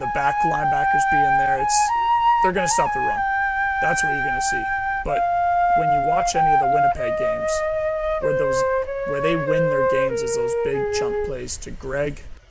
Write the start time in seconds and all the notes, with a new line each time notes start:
0.00 G#5
0.62 G5
1.57 G#5
1.87 A#5
2.55 G#5
2.70 A#5
2.85 G#5
3.16 G5
5.06 F5
6.33 G5
6.62 F5
6.95 D#5
8.21 C5
8.85 C#5
9.47 C5
10.09 A#4
10.72 G#4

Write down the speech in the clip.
the back linebackers being there. It's they're going to stop the run. That's what you're going to see. But when you watch any of the Winnipeg games, where those where they win their games is those big chunk plays to Greg,